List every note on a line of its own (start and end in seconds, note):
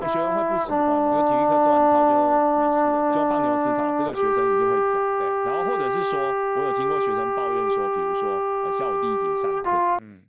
0.00 0.68 E4
0.68 4.13 D4
4.13 9.64 G4
9.64 9.99 F4